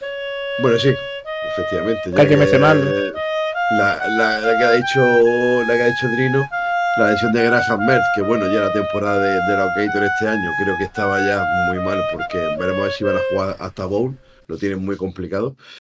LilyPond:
\new Staff \with { instrumentName = "clarinet" } { \time 4/4 \tempo 4 = 143 cis''2. dis''4~ | dis''4 cis''2~ cis''8 dis''8~ | dis''8 f''4 fis''4 f''4 g''8~ | g''8 gis''2. f''8~ |
f''4. fis''4 f''4 dis''8~ | dis''4. f''2 fis''8~ | fis''8 gis''4. fis''4 f''4 | dis''4 f''16 dis''8. cis''4 c''4 | }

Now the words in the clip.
Bueno, sí, efectivamente. Hay que, mencionarlo. La, la, que ha hecho la que ha hecho Drino la lesión de Graham Mertz, que bueno, ya la temporada de, de los Gators este año creo que estaba ya muy mal porque veremos a ver si van a jugar hasta Bowl, lo tienen muy complicado.